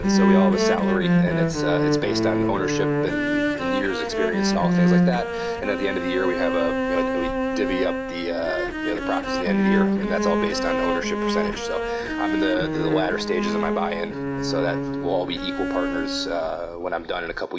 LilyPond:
\new Staff \with { instrumentName = "cello" } { \time 4/4 \tempo 4 = 117 g4 a8 g8 f8 e8 d4 | a,4 d4 d'4 c'8 ais8 | a8 g8 f4 ais4 c'4~ | c'1~ |
c'8 f'8 dis'8 cis'8 c'8 g4 gis8~ | gis8 c'4 gis4 ais4 dis'8~ | dis'8 dis4 gis2 cis8~ | cis2 cis'2 | }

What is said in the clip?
and so we all have a salary, and it's uh, it's based on ownership and, and years experience and all things like that. And at the end of the year, we have a you know we divvy up the uh, you know the profits at the end of the year, and that's all based on ownership percentage. So I'm in the the latter stages of my buy-in, so that we'll all be equal partners uh, when I'm done in a couple